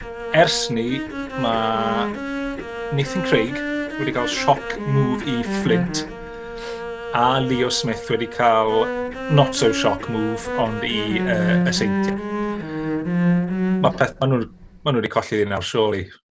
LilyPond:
\new Staff \with { instrumentName = "cello" } { \time 4/4 \tempo 4 = 138 ais2 dis'8 cis'8 c'8 ais8 | gis4 cis'4 ais4 c'4 | d'4 dis'8 d'8 c'8 ais8 gis4 | ais8 g8 f8 dis8 ais2~ |
ais1 | b4 c'4 cis'4 ais4 | b8 ais8 gis8 fis8 f4 g4 | gis4 dis4 f4 fis4 | }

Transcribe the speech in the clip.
ers ni, mae Nathan Craig wedi cael sioc move i Flint a Leo Smith wedi cael not so shock move ond i uh, aseintiau. Mae peth, maen nhw, maen nhw wedi colli ddyn ar surely.